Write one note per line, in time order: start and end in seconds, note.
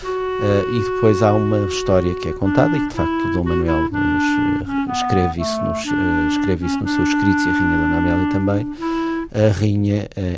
0.02 2.42 F#4
2.42 2.90 D4
2.94 3.43 E4
3.43 3.64 F#4
3.64 3.89 E4
3.90 4.63 D4
4.64 4.86 C#4
4.86 5.34 B3
5.36 5.84 A3
5.84 6.57 D4
6.58 6.82 C#4
6.82 8.77 D4
8.77 9.26 E4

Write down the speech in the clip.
Uh, e depois há uma história que é contada e que de facto Dom Manuel uh, escreve, isso nos, uh, escreve isso nos seus escritos e a Rainha Dona Amélia também. A Rainha,